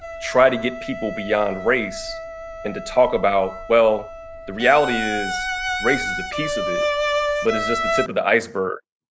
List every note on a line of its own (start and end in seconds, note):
0.00 4.59 E5
4.59 6.32 F#5
6.32 7.47 D5
7.48 8.06 E5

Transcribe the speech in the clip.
try to get people beyond race and to talk about, well, the reality is race is a piece of it, but it's just the tip of the iceberg